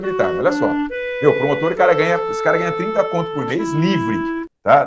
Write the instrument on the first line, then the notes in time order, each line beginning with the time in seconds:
clarinet
0.00 F#4
0.44 D4
0.90 B4
1.76 A4
3.55 E4